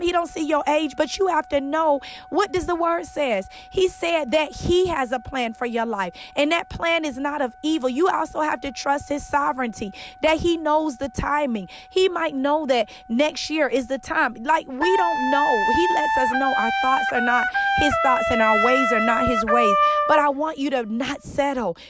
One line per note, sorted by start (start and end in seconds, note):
0.00 14.81 F#5
14.81 16.33 A5
16.33 17.11 G5
17.13 17.52 F#5
17.53 17.91 G5
17.91 19.47 E5
19.47 20.25 D5